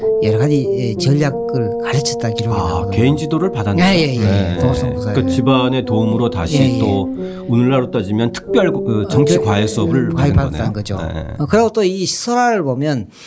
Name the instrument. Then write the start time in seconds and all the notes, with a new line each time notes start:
tuba
0.00 A3
0.63 G3
0.96 F3
1.28 A#3
4.55 B3
5.21 C4
5.85 B3
6.52 C4
7.16 F#3
8.47 G3
9.10 A3
9.75 E3